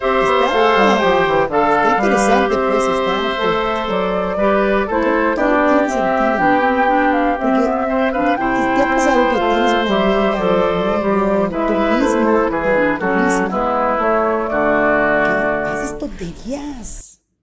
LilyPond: <<
  \new Staff \with { instrumentName = "flute" } { \time 4/4 \tempo 4 = 120 e''4 f''4 g''4 f''4~ | f''4 e''2~ e''8. d''16~ | d''4.~ d''16 c''4 d''4 e''16~ | e''8. g''4. f''8 e''4~ e''16~ |
e''16 f''8 g''2 f''4 e''16~ | e''8. d''2~ d''16 e''4 | c''4 b'4 a'4 b'4 | cis''4 d''2. | }
  \new Staff \with { instrumentName = "oboe" } { \time 4/4 c''2. a'4 | b'4 c''2.~ | c''8. b'4 a'4 g'4~ g'16~ | g'2.~ g'8. c''16~ |
c''16 b'8 c''2.~ c''16~ | c''2. b'4~ | b'8 a'8 gis'4 fis'4 e'4~ | e'4 fis'2. | }
  \new Staff \with { instrumentName = "clarinet" } { \time 4/4 g'4 a'4 g'4 a'4 | g'2~ g'8. a'4~ a'16~ | a'8. g'4 e'4 d'4 c'16~ | c'8. d'8 c'8 d'4 c'8 b8 c'16~ |
c'16 d'8 e'2 f'4 g'16~ | g'8. a'4~ a'16 g'4 e'4~ | e'4. d'8 cis'4 b4 | a1 | }
  \new Staff \with { instrumentName = "bassoon" } { \time 4/4 c'8 b8 a8 g8 f8 e8 d4 | g4 c'4.~ c'16 a4 fis16~ | fis8. g4 a4 b4 c'16~ | c'8. b2 c'4~ c'16~ |
c'8. c4 c'8 b8 a4 g16~ | g8. f4~ f16 g4 gis4 | a4 e4 fis4 gis4 | a4 d2. | }
>>